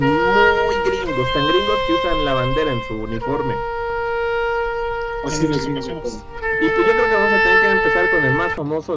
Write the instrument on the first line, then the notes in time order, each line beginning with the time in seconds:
oboe
0.00 A#4
1.06 C5
3.20 A#4
6.41 A4